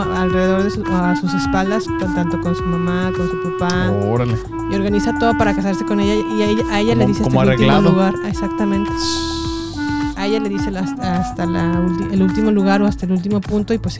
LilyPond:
\new Staff \with { instrumentName = "clarinet" } { \time 4/4 \tempo 4 = 148 fis'2 e'8 d'8 cis'4 | fis'8 e'8 d'8 e'8 fis'2~ | fis'2. e'4 | d'2 e'2~ |
e'2~ e'8 f'4.~ | f'8 e'2.~ e'8 | d'4 cis'4 d'8 cis'8 b4 | e'2 d'4 cis'4 | }